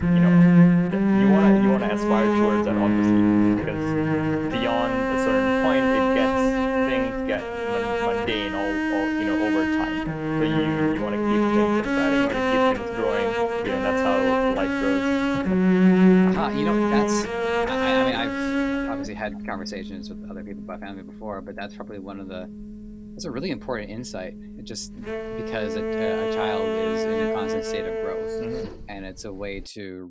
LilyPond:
\new Staff \with { instrumentName = "cello" } { \time 4/4 \tempo 4 = 67 f4 g4 gis4 gis,4 | dis4 c'2.~ | c'16 ais4 dis'2 dis8.~ | dis16 gis4 cis'8 c'8 ais4 c'8.~ |
c'16 cis'4 fis4 gis4 ais8 c'16~ | c'16 cis'4 gis2~ gis8.~ | gis1 | a1 | }